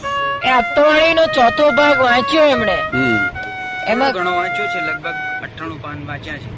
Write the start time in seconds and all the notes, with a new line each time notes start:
0.02 C#5
0.41 F5
0.82 C#5
1.25 D#5
1.67 F5
2.07 C#5
2.51 D#5
2.91 F5
3.34 F#5
4.18 F5
5.02 F#5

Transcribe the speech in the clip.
એ આપતવાણીનો ચોથો ભાગ વાંચ્યો એમણે. હમ. એમાં ઘણો વાંચ્યો છે લગભગ અઠાણું પાન વાંચ્યા છે.